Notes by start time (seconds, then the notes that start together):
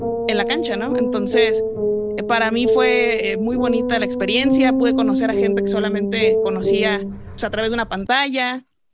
0.00 A#3
0.88 B3
1.31 A3
1.75 G#3
2.62 A3
3.56 B3
4.42 C4
5.30 G3
6.17 A3
6.63 G3